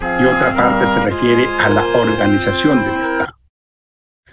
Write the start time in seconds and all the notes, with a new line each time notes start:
0.00 F3 C4 G#4 F5
0.54 G3 A#4
1.06 G#3 F4 C5 G#5
1.62 A#3
2.17 C4 G5
2.72 E4
3.00 A#4